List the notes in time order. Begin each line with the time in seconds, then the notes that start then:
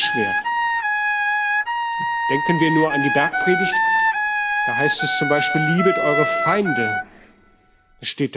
0.00 G#5
0.44 A#5
0.82 G#5
1.65 A#5
2.89 G#5
3.32 F#5
3.71 A5
4.13 G#5
4.97 F#5
5.77 E5
6.64 F#5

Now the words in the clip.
Schwert. Denken wir nur an die Bergpredigt. Da heißt es zum Beispiel, liebet eure Feinde. Steht